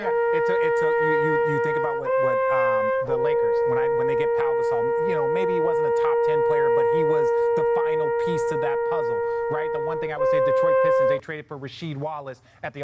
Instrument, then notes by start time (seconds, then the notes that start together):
horn
0.02 A#4
2.04 C5
3.07 A#4
10.17 C5